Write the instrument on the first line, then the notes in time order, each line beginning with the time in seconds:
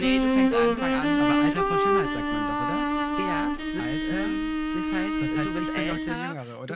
viola
0.00 C4
0.51 A#3
0.77 C4
1.02 D4
1.56 G4
2.03 D4
3.58 D#4